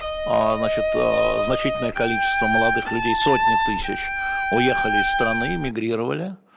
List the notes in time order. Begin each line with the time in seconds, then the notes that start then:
0.00 D#5
1.94 G5
2.86 A5
3.83 G5